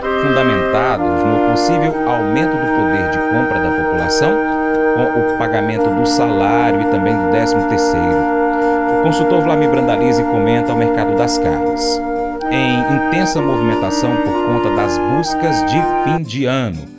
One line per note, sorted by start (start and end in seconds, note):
0.00 0.95 C4
0.00 0.96 G4
0.00 0.94 C5
0.00 0.97 D#5
0.94 1.89 D4
0.94 1.91 F4
0.94 16.18 A#4
0.94 1.92 F5
1.89 3.79 D#4
1.89 5.72 D#4
1.89 5.73 G5
3.83 5.73 D#3
5.72 12.41 A#3
5.72 12.38 D4
5.72 12.39 F5
12.39 13.34 D#4
12.39 13.34 G5
13.34 15.24 D4
13.34 13.82 F4
13.34 14.77 A#5
13.83 14.30 D#4
14.30 15.22 F4
14.78 15.24 G#5
15.22 15.70 D#4
15.22 16.18 D#4
15.22 16.18 G5
15.73 16.18 F4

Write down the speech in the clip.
fundamentados no possível aumento do poder de compra da população com o pagamento do salário e também do 13º. O consultor Vlamir Brandalize comenta o mercado das carnes em intensa movimentação por conta das buscas de fim de ano.